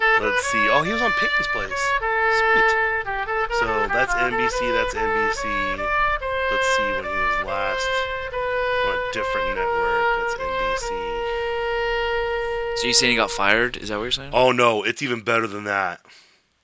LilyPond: \new Staff \with { instrumentName = "oboe" } { \time 4/4 \tempo 4 = 143 a'8 b'8 cis''4 d''2 | cis''8. a'2~ a'8 g'8 a'16~ | a'16 ais'8 a'8 g'8 f'8 a'8 b'4 a'16~ | a'8. cis''4 d''4 c''4~ c''16~ |
c''8. d''4 c''2 b'16~ | b'4.~ b'16 c''4 ais'4~ ais'16~ | ais'8. c''4 ais'2~ ais'16~ | ais'1 | }